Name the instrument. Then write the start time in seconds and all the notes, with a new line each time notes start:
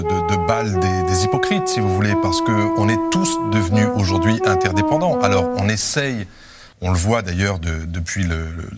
saxophone
0.00 G#4
0.68 F#4
2.04 E4
3.68 B3
4.04 E4
4.36 F#4
4.69 D#4
5.05 B3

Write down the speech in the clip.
de, balle des, hypocrites, si vous voulez, parce qu'on est tous devenus aujourd'hui interdépendants. Alors, on essaye, on le voit d'ailleurs depuis